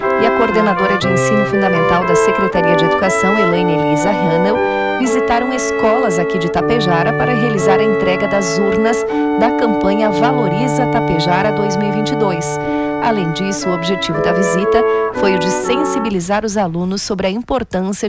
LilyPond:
<<
  \new Staff \with { instrumentName = "trumpet" } { \time 4/4 \tempo 4 = 119 c''4. d''8 e''4 d''4 | c''4 d''4 e''4 fis''4~ | fis''4 g''4 e''2~ | e''4 d''2 e''4~ |
e''2 fis''2~ | fis''1~ | fis''2. e''4 | d''4 cis''4 b'4 a'4 | }
  \new Staff \with { instrumentName = "horn" } { \time 4/4 g'4 a'8 b'8 c''4 b'4 | a'4 g'4 a'2 | b'2 a'2~ | a'1~ |
a'1~ | a'1~ | a'1 | b'4 a'4 fis'2 | }
  \new Staff \with { instrumentName = "trombone" } { \time 4/4 e'4 f'4 g'4. f'8 | e'4 d'4 e'4 d'4~ | d'2 cis'2~ | cis'4 fis'2 cis'4~ |
cis'2 d'2~ | d'1~ | d'2. e'4~ | e'2 d'4 cis'4 | }
  \new Staff \with { instrumentName = "tuba" } { \time 4/4 c'4 f4 c4 g4 | a4 b4 cis'4 d'4 | b4 g4 a2~ | a4 d2 a4~ |
a2 d'2 | d1~ | d4 d'2 cis'4 | gis4 a4 b4 fis4 | }
>>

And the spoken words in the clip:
e a coordenadora de Ensino Fundamental da Secretaria de Educação, Elaine Elisa Hanel, visitaram escolas aqui de Tapejara para realizar a entrega das urnas da campanha Valoriza Tapejara 2022. Além disso, o objetivo da visita foi o de sensibilizar os alunos sobre a importância